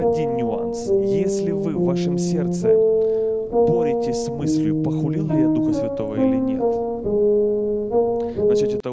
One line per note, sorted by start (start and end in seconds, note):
0.00 0.85 A#3
0.85 1.74 G3
1.75 2.61 F3
2.61 3.50 A3
3.52 4.40 A#3
4.40 5.28 D#3
5.29 5.72 D#4
5.72 6.16 C#4
6.16 6.59 C4
6.59 7.03 A#3
7.04 7.91 G#3
7.91 8.35 A#3
8.37 8.80 G#3